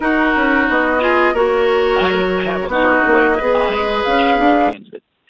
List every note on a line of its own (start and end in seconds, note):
0.00 0.34 D#4
0.00 1.00 D#4
0.00 1.02 F#4
0.00 0.67 A#4
0.35 0.69 C#4
0.69 1.33 B3
0.69 1.35 D#5
1.00 1.34 F4
1.00 1.34 G#4
1.33 2.00 A#3
1.33 2.69 F#4
1.33 2.68 A#4
1.33 2.70 C#5
2.00 2.67 F#3
2.67 3.00 B3
2.67 3.37 D#4
2.67 3.37 F#4
2.67 4.04 D#5
3.06 3.39 A#3
3.37 3.68 B3
3.37 4.73 G#4
3.37 4.72 B4
3.68 4.02 G#3
4.04 4.38 C#4
4.04 4.71 F5
4.38 4.72 D4